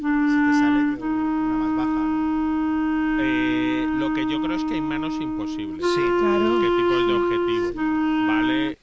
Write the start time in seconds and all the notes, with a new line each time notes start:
0.00 D4
0.97 D#4
5.79 F4
7.73 D#4